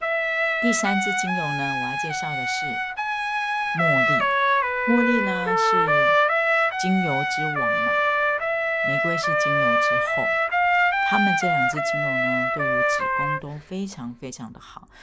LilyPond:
\new Staff \with { instrumentName = "trumpet" } { \time 4/4 \tempo 4 = 143 e''2 fis''4 gis''4~ | gis''4 fis''2 gis''4~ | gis''4 e''4 cis''4 b'4~ | b'4 a'4 d''4 e''4 |
fis''2 d''2 | e''2 d''2 | e''4 f''4 g''4~ g''16 f''8. | e''2 d''4 c''4 | }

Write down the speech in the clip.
第三支精油呢，我要介绍的是茉莉。茉莉呢是精油之王嘛，玫瑰是精油之后。他们这两支精油呢，对于子宫都非常非常的好，